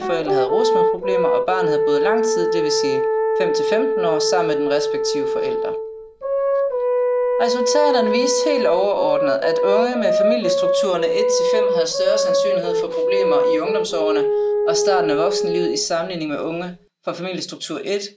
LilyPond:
\new Staff \with { instrumentName = "horn" } { \time 4/4 \tempo 4 = 121 fis'8 g'8 a'4 b'4 a'4~ | a'1~ | a'1~ | a'8 cis''4 b'2~ b'8~ |
b'2 cis''4 b'4 | dis''4 cis''4 b'2 | cis''4. a'8 b'4. a'8 | gis'1 | }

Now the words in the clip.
forælder havde rusmiddelproblemer, og barnet havde boet lang tid, det vil sige 5-15 år, sammen med den respektive forælder. Resultaterne viste helt overordnet, at unge med familiestrukturerne 1-5 havde større sandsynlighed for problemer i ungdomsårene, og starten af voksenlivet i sammenligning med unge fra familiestruktur 1,